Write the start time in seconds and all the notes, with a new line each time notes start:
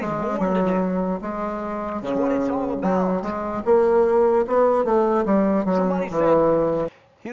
0.00 G#3
0.39 F#3
1.21 G#3
2.02 C#3
2.82 F#3
3.22 G#3
3.64 A#3
4.47 B3
4.84 A3
5.25 G3
5.64 F#3
6.10 E3